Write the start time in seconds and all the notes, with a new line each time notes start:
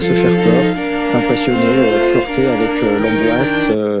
0.00 F3 F4 A4 F5
0.38 D#4
0.75 A#3 D4 A#4
1.49 A3 C4 C5
1.87 F4
2.24 A#3 D4 A#4
2.97 D#3 D#4 G5
3.38 D4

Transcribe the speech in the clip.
se faire peur, s'impressionner, euh, flirter avec l'angoisse,